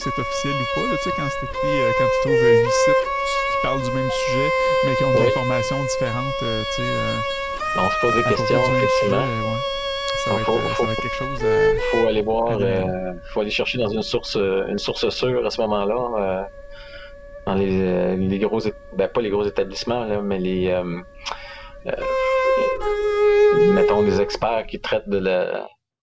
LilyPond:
\new Staff \with { instrumentName = "viola" } { \time 4/4 \tempo 4 = 79 cis''2 c''4 ais'8 c''8 | cis''4 c''2. | cis''2 dis''4 c''4 | cis''2. a'8 b'8 |
cis''1~ | cis''1~ | cis''1~ | cis''4 c''4 gis'2 | }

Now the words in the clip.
c'est officiel ou pas, tu sais, quand c'est écrit, quand tu trouves huit sites qui parlent du même sujet, mais qui ont des informations différentes, tu sais. On se pose des questions, effectivement. Ça va, être, quelque chose à. Faut aller voir, euh, faut aller chercher dans une source, euh, une source sûre à ce moment-là. Euh, dans les, les, gros, ben pas les gros établissements, là, mais les, mettons, les experts qui traitent de la.